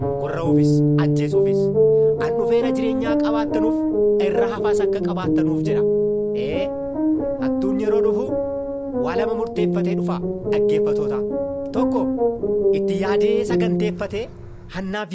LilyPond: \new Staff \with { instrumentName = "tuba" } { \time 4/4 \tempo 4 = 138 cis4 d2 g4 | a4 ais4 c'4 d'4 | dis'4 gis4 ais8 gis8 g8 f8 | dis4 gis2 cis'4 |
dis'8 cis'8 c'4 gis4 cis'4~ | cis'8 b8 ais4 f4. fis8 | gis2 cis'4 c'4 | ais8 gis8 g4 gis4 f4 | }